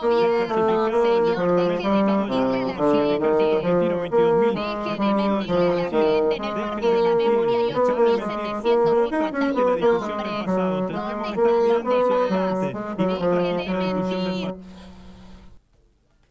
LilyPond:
\new Staff \with { instrumentName = "bassoon" } { \time 4/4 \tempo 4 = 132 ais4 a4 ais4 f4 | g4 c4 d4 dis4 | f4 ais4 gis4 g4 | f4 dis4 gis4 ais4~ |
ais4 b8 ais8 gis4 ais4 | dis'8 cis'8 b8 ais8 gis4 fis4 | gis4 ais4 b4 fis4 | gis8 fis8 f4 fis2 | }